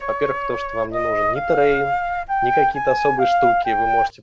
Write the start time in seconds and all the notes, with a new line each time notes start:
0.00 C#5
0.90 D#5
1.35 F5
2.27 G5
2.73 G#5
3.18 F5
3.63 G5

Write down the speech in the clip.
во-первых, то, что вам не нужен ни террейн, ни какие-то особые штуки, вы можете